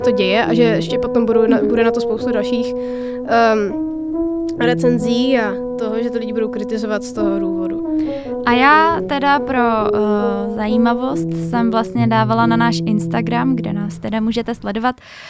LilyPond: \new Staff \with { instrumentName = "tuba" } { \time 4/4 \tempo 4 = 138 b4 e4 b4 ais8 gis8 | ais4 b2~ b8 cis'8~ | cis'8 dis'4 e'4 e4 b8~ | b1~ |
b8 e'4. dis'8 cis'8 b8 ais8 | gis8 fis4 b8 ais8 gis4 ais8~ | ais8 b4 e4 fis4 b,8~ | b,8 e2.~ e8 | }